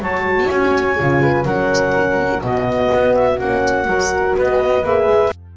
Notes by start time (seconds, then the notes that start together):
0.00 F#3 F#4 C#5 A5
0.48 C#4 G#5
0.97 C#3 F4
1.21 B4
1.45 F#3 C#4 A#4 F#5
2.42 B2 B3 F#4 D#5
2.93 B3
3.14 E5
3.37 A#3 C#4 F#5
3.86 F#3 F#4 A#4
4.36 B3 B4 D#5
4.82 A#3 G#4 E5
5.06 G#3